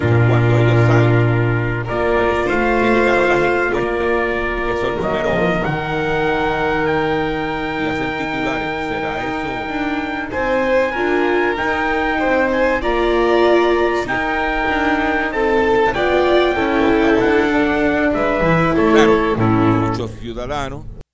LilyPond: <<
  \new Staff \with { instrumentName = "trumpet" } { \time 4/4 \tempo 4 = 96 ais'2. d''4 | f''2 d''2 | dis''4 fis''2 g''4~ | g''1~ |
g''8 gis''2 g''4. | gis''8 ais''2 g''4.~ | g''8 a''4 g''2 fis''8~ | fis''4 e''4 cis''4 a'4 | }
  \new Staff \with { instrumentName = "violin" } { \time 4/4 f'2. ais'4 | c''2 ais'2~ | ais'1~ | ais'1~ |
ais'8 c''4 ais'2 c''8~ | c''8 d''2 ais'4.~ | ais'8 a'4 d''4 a'4.~ | a'4 b'4 a'4 e'4 | }
  \new Staff \with { instrumentName = "viola" } { \time 4/4 d'2. f'4~ | f'1 | ais4 dis'2.~ | dis'1~ |
dis'4. f'4 dis'4.~ | dis'8 f'2 dis'4.~ | dis'4. f'4 e'4. | d'4. e'4. cis'4 | }
  \new Staff \with { instrumentName = "double bass" } { \time 4/4 ais,2. ais4 | a2 ais2 | fis8 f8 dis2.~ | dis2~ dis8 dis'4 d'8~ |
d'8 c'4 d'4 dis'4 c'8~ | c'8 ais2 dis'4 d'8~ | d'8 c'4 b4 cis'4 d'8~ | d'4 gis8 e8 a4 a,4 | }
>>